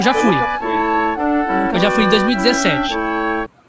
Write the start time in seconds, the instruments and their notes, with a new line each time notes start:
0.00 bassoon B3, clarinet B4, oboe D5, flute G#5
0.59 bassoon A3, clarinet E4, oboe C#5, flute A5
1.15 bassoon D4, clarinet D4, oboe A4, flute F#5
1.45 bassoon C#4, clarinet E4
1.73 bassoon B3, clarinet F#4, oboe D5, flute G5
2.31 bassoon C#4, clarinet E4, oboe E5
2.59 clarinet D4
2.88 bassoon A3, clarinet E4, oboe C#5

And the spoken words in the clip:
já eu fui. Nunca fui. Eu nunca fui. Eu, nunca eu já fui em 2017.